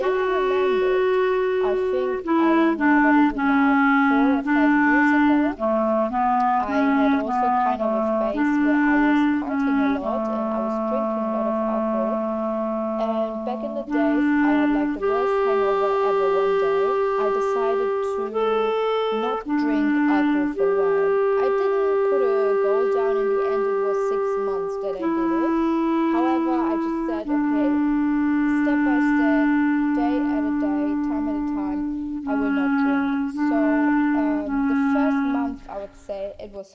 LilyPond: \new Staff \with { instrumentName = "clarinet" } { \time 4/4 \tempo 4 = 54 fis'2 e'8 d'8 cis'4 | d'4 a8 b8 cis'8 b8 a8 d'8~ | d'8 cis'8 a2.~ | a8 d'4 g'2~ g'8~ |
g'8 a'4 d'4 g'4.~ | g'2~ g'8 e'4.~ | e'8 d'2.~ d'8~ | d'4 cis'4 d'4 cis'4 | }